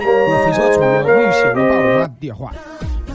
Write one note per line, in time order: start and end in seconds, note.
0.00 0.53 G3
0.00 0.29 A#3
0.00 0.53 C#5
0.00 0.51 A#5
0.29 1.04 D#4
0.51 1.04 G#3
0.51 1.03 C5
0.51 0.76 G#5
0.80 1.05 G5
1.03 1.54 A#3
1.03 1.54 A#4
1.03 1.54 C#5
1.03 1.55 F5
1.54 2.05 C4
1.54 2.05 G4
1.54 2.05 C5
1.54 2.05 D#5